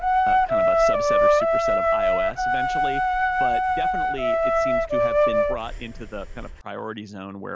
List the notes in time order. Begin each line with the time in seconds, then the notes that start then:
0.00 F#5
0.48 E5
0.93 D5
1.39 E5
2.35 F#5
4.17 E5
4.89 D5